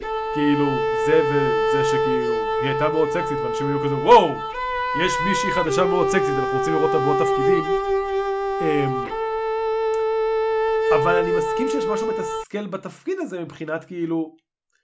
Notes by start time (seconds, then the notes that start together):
0.02 A4
4.53 B4
5.67 G4
9.09 A4